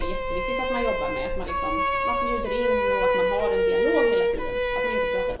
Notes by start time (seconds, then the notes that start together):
0.00 C5
1.47 C#5
2.44 B4
3.39 A#4
4.37 B4